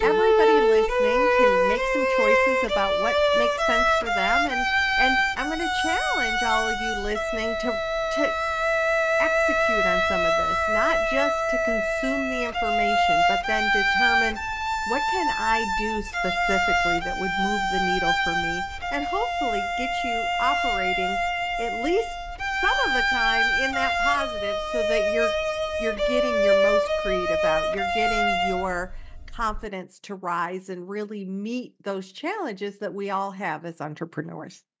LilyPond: \new Staff \with { instrumentName = "violin" } { \time 4/4 \tempo 4 = 67 a'4 b'4 c''4 d''4 | e''8 f''8 g''4 fis''2 | e''1~ | e''2 f''4 g''4 |
a''2 f''4 g''4~ | g''4 f''2.~ | f''4 g''4. f''8 dis''4~ | dis''4 d''4 dis''4 f''4 | }